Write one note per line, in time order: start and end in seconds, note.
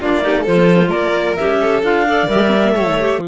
0.00 0.46 A#3
0.00 0.20 D4
0.00 0.23 F4
0.00 0.45 D5
0.20 0.44 D#4
0.20 0.42 G4
0.42 0.91 F3
0.42 1.37 F4
0.42 0.88 A4
0.42 0.90 C5
0.88 1.38 A#3
0.88 1.57 A#4
0.88 1.35 D5
1.35 1.82 C#4
1.35 1.82 G4
1.35 1.81 E5
1.60 2.07 A4
1.82 2.28 D4
1.82 2.06 F4
1.82 2.29 F5
2.07 2.27 A4
2.07 2.74 D5
2.27 2.74 G3
2.27 2.73 A#4
2.27 3.21 E5
2.74 3.21 A3
2.74 2.99 A4
2.74 3.20 C#5
2.99 3.21 G4